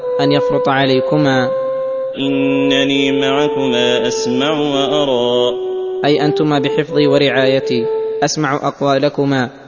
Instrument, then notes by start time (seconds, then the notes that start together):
horn
0.00 B4
0.74 C5
2.21 B4
2.90 A4
4.71 G4
5.07 F#4
6.11 G4
6.50 A4
6.88 B4
7.25 G#4
7.58 A4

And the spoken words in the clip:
أن يفرط عليكما. إنني معكما أسمع وأرى. أي أنتما بحفظي ورعايتي أسمع أقوالكما